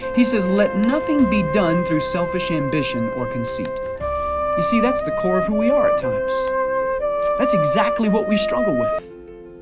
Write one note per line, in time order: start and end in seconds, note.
0.00 4.00 C5
4.00 4.99 D5
4.99 5.49 D#5
5.50 6.00 D5
6.02 7.00 C5
7.00 8.00 D5
8.01 8.99 D#5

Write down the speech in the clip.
He says, Let nothing be done through selfish ambition or conceit. You see, that's the core of who we are at times. That's exactly what we struggle with.